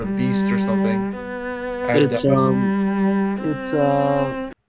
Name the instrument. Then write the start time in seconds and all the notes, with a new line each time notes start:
cello
0.03 G3
1.12 B3
2.26 G3
3.37 C4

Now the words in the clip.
of beast or something. And, it's uh, um, it's uh,